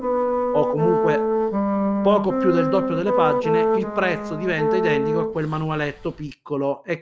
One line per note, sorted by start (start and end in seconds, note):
0.00 0.75 B3
0.75 1.51 A3
1.51 2.26 G3
2.26 3.02 C4
3.04 3.42 B3
3.42 3.80 A3
3.80 4.55 G#3
4.55 5.31 A3